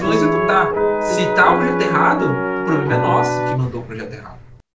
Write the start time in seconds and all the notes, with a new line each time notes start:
0.00 E3 E4 G#4 C#5
0.37 F#3
0.73 G#3 D#4 B4
1.08 F#3
1.43 F3 C#4
2.17 F#3 F#4 A#4
2.87 B2 D4 B4